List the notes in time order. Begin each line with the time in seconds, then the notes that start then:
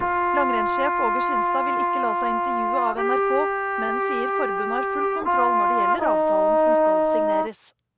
0.00 F4
2.96 G4
5.25 F4
5.99 D#4